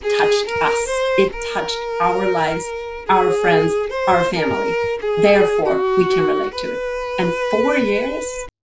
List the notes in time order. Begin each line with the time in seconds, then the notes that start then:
0.02 G#4
0.46 A#4
0.86 C5
1.32 A#4
3.05 G#4
3.90 C5
4.33 A#4
5.01 G#4
5.65 F#4
6.52 B4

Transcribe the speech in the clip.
touched us. It touched our lives, our friends, our family. Therefore, we can relate to it. And four years